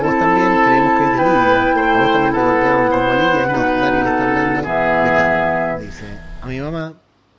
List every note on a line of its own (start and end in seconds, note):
0.00 1.16 C4
0.00 3.46 E4
0.00 1.17 A4
0.00 1.17 A5
1.16 1.73 B3
1.16 1.75 B4
1.16 2.32 G5
1.73 2.31 A3
1.73 2.32 C5
2.32 3.48 B3
2.32 2.89 A4
2.32 4.64 F#5
2.91 3.47 C5
3.47 4.65 B2
3.47 4.64 D#4
3.47 4.05 B4
4.05 4.62 A4
4.63 5.81 E3
4.63 5.79 B3
4.63 5.78 G#4
4.63 5.80 E5